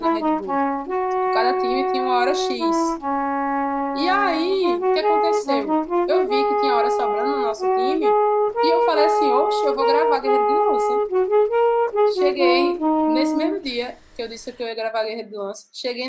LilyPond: \new Staff \with { instrumentName = "saxophone" } { \time 4/4 \tempo 4 = 141 e'8 dis'8 cis'4 fis'2~ | fis'2 e'4 cis'4~ | cis'2~ cis'8. f'8 fis'8 gis'16~ | gis'8. cis'8 dis'8 f'8 fis'8 gis'4~ gis'16~ |
gis'4.~ gis'16 fis'4 gis'4~ gis'16 | ais'4 gis'2 ais'4 | gis'2 fis'8 gis'8 ais'4 | gis'8 fis'8 f'4 dis'2 | }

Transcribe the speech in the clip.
na Red Bull. Tipo, cada time tinha uma hora X. E aí, o que aconteceu? Eu vi que tinha hora sobrando no nosso time e eu falei assim, oxe, eu vou gravar Guerreiro de Lança. Cheguei, nesse mesmo dia que eu disse que eu ia gravar Guerreiro de Lança, cheguei